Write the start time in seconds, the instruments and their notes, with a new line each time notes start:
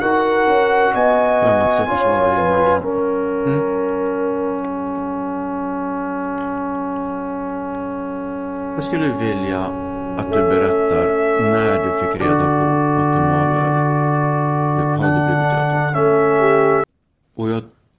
0.00 tuba D#4, trombone F#4, horn A#4, trumpet F#5
0.46 tuba C#4
0.93 tuba B3, horn D#5, trumpet G#5
1.87 tuba C#4, trombone F4, horn C#5
2.36 horn B4
2.80 tuba F#3, trombone C#4, horn A#4, trumpet F#5
4.66 horn A4
10.28 tuba A3, trumpet E5
12.20 tuba D3, trombone F#4, trumpet D5
15.00 trombone D4, trumpet F#5
15.92 tuba A3, trombone C#4, trumpet E5
16.39 horn G4